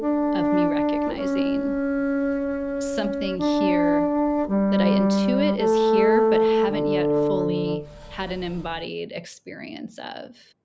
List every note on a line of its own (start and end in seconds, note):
0.00 1.11 D4
1.16 3.38 C#4
3.38 4.47 D4
4.47 5.57 G3
5.57 6.68 A3
6.69 7.80 D3